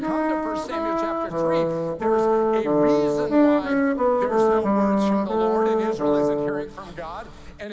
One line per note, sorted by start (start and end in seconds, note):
0.00 0.66 D#4
0.70 1.29 E4
1.29 1.95 E3
1.99 2.63 A3
2.63 3.28 D3
3.28 3.61 D4
3.63 3.96 C#4
3.96 4.28 B3
4.28 4.61 A3
4.62 5.27 G3
5.27 5.93 A3
5.98 6.64 D3